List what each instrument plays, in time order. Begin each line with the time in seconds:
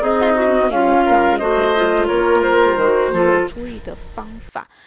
0.00 bassoon C4, oboe D#4, clarinet G#4, flute D#5
0.35 clarinet F#4
0.70 oboe C#4, bassoon C#4, clarinet F4, flute F5
1.05 oboe A#4
1.37 bassoon A3, clarinet F#4, oboe C5, flute D#5
1.75 clarinet F4
2.06 bassoon A#3, oboe A#4, flute C#5
2.41 flute C5
2.76 bassoon D#3, clarinet F#4
3.12 bassoon F3, clarinet F4, oboe A4